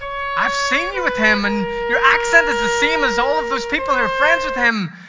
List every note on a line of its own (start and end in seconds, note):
0.00 0.93 C#5
0.93 1.40 B4
1.42 3.76 A#4
3.77 4.69 C5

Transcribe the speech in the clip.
I've seen you with him, and your accent is the same as all of those people who are friends with him.